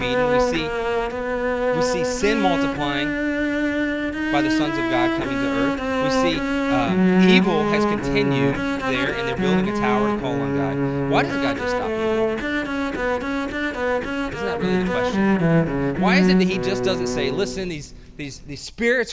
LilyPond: \new Staff \with { instrumentName = "cello" } { \time 4/4 \tempo 4 = 109 b4 ais4 b2 | cis'4 d'2~ d'8 dis'8~ | dis'8 e'4 cis'4 c'4 cis'8~ | cis'8 fis4 gis4 cis4 cis'8 |
c'16 cis'16 ais8 fis8 gis4 cis4.~ | cis8 cis'8 b8 a4 d'8 cis'8 b8 | cis'8 d'8 b8 cis'8 ais8 fis8 b8 g8 | e8 cis8 fis4 b,2 | }